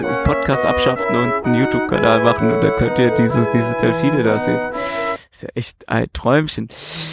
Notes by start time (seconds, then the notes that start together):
0.00 A#3 C#4 C#5 F#5
0.25 E5
0.50 B3 F#4 B4 D#5
0.95 C#4 E4 A#4 E5
1.21 G#4
1.43 D#4 F#4 F#5
1.90 G#3 E4 B4 G#5
2.37 A3 C#5 F#5
2.84 B3 D#4 B4
3.07 A3
3.28 G#3 E4 G#5
3.52 F#3
3.79 E3
4.24 B3 D#4 F#5
4.71 C#4 E4 E5
4.94 A#4